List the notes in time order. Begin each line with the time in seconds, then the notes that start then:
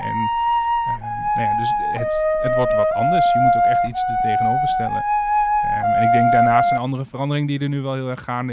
0.00 A#5
1.01 G#5
1.97 D#5
2.91 F5
3.91 F#5
4.85 G#5
5.82 F5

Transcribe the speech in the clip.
En ehm, nou ja, dus het, het wordt wat anders. Je moet ook echt iets er tegenover stellen. Ehm, en ik denk daarnaast een andere verandering die er nu wel heel erg gaande